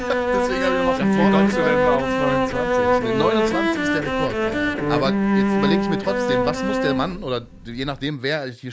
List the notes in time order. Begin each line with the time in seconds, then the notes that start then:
0.00 B3
0.50 C4
1.00 G3
1.51 B3
1.99 C4
2.51 B3
3.01 A3
3.51 E4
3.76 D4
4.05 C4
4.31 A3
4.52 D4
4.79 D3
5.03 G3
6.04 B3
6.53 C4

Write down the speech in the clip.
deswegen habe ich nochmal Ich von dachte, wie kommst du angefangen. denn auf 29? Ne, 29 ist der Rekord. Ja, ja, okay. Aber jetzt überlege ich mir trotzdem, was muss der Mann, oder je nachdem wer, hier